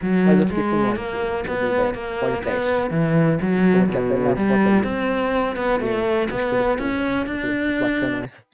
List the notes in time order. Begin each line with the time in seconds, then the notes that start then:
0.01 F#3
0.51 G#3
0.95 A#3
1.47 B3
1.94 A#3
2.43 B3
2.90 E3
3.41 F#3
3.88 B2
4.36 G3
4.83 C4
5.55 B3
5.80 A3
6.30 B3
6.78 C#4
7.26 D4